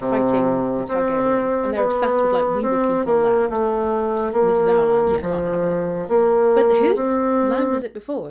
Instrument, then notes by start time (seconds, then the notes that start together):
bassoon
0.00 C3
0.87 C4
1.75 B3
2.62 C4
3.05 A#3
3.49 A3
4.32 A#3
5.22 F3
6.08 A#3
6.95 C4